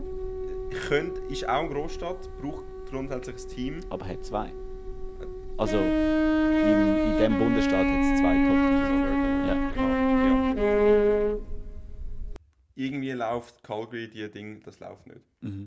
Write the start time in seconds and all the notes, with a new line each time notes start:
0.00 F#4
5.65 D#4
7.28 C#4
9.76 C4
10.55 G#3